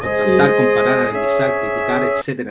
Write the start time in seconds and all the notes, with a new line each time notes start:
0.00 G#3 G#4 C5 D#5
1.12 C#4 C#5 E5